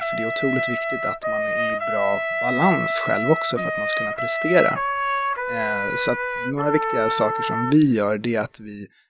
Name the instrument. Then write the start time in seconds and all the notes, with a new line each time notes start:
trumpet
0.00 E5
1.22 D#5
1.79 E5
3.56 D#5
4.17 E5
4.75 C#5
5.36 B4
6.57 A4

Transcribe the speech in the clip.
För det är otroligt viktigt att man är i bra balans själv också för att man ska kunna prestera. Så att några viktiga saker som vi gör det är att vi